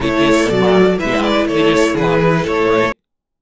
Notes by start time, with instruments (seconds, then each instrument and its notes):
0.00 cello A3, viola E4, violin A4 C#5
0.49 cello F#3, viola F#4, violin D5
0.98 cello G#3, viola E4, violin B4 E5
1.22 violin D5
1.45 cello A3, violin A4 C#5
1.94 cello E3, violin G#4 B4
2.42 cello A3, violin A4 C#5